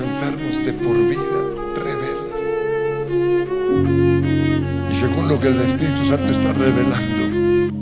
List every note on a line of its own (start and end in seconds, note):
0.00 0.36 C#4
0.37 0.76 D#4
0.79 1.14 F4
1.14 1.53 G4
1.57 2.31 G#4
2.31 3.08 A4
3.08 3.46 F4
3.46 3.84 F#4
3.85 4.22 F4
4.22 4.61 D#4
4.61 5.38 C#4
5.40 5.78 C4
5.78 6.16 C#4
6.17 6.54 C4
6.54 6.93 C#4
6.93 7.31 D#4
7.31 7.69 F4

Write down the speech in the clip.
enfermos de por vida. Revela. Y según lo que el Espíritu Santo está revelando,